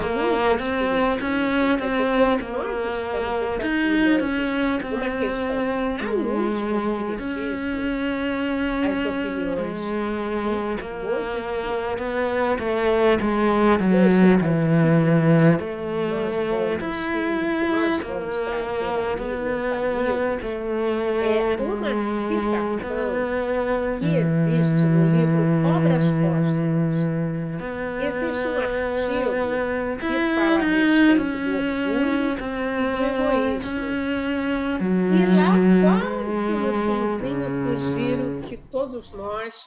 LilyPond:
\new Staff \with { instrumentName = "cello" } { \time 4/4 \tempo 4 = 50 ais8 c'8 cis'8 c'8 ais4 dis'8 cis'8 | c'4 gis4 cis'2 | gis4 ais4 b8 a8 gis8 fis8 | e4 a4 e'4 ais4 |
b4 a4 gis4 b4 | e2. b4~ | b4 e'8 dis'8 cis'4 c'4 | cis'4 fis4 gis4 cis4 | }